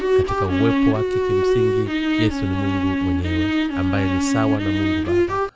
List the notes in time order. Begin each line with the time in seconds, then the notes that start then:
0.00 F#4
0.27 G4
0.48 C#4
0.94 F#4
1.86 D#4
2.30 C#4
3.24 D#4
3.69 C#4
4.58 D#4
5.07 F4
5.28 G4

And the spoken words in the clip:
Katika uwepo wake kimsingi yesu ni mungu mwenyewe ambaye ni sawa na mungu baba.